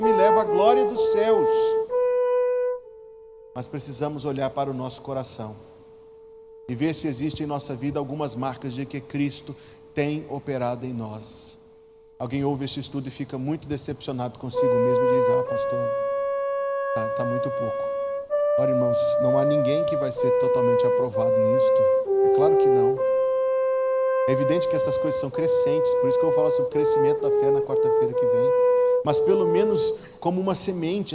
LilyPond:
\new Staff \with { instrumentName = "horn" } { \time 4/4 \tempo 4 = 64 a'8 gis'8 a'4 b'4 a'4~ | a'1~ | a'1~ | a'2.~ a'8 b'8~ |
b'8 cis''2. d''8~ | d''4. b'4 c''4 g'8~ | g'8 c''2~ c''8 b'4~ | b'8 a'8 gis'8 a'8 b'4 a'4 | }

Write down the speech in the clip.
me leva à glória dos céus mas precisamos olhar para o nosso coração e ver se existe em nossa vida algumas marcas de que Cristo tem operado em nós. Alguém ouve esse estudo e fica muito decepcionado consigo mesmo e diz: Ah, pastor, está tá muito pouco. Ora, irmãos, não há ninguém que vai ser totalmente aprovado nisto. É claro que não. É evidente que essas coisas são crescentes, por isso que eu vou falar sobre o crescimento da fé na quarta-feira que vem. Mas pelo menos como uma semente,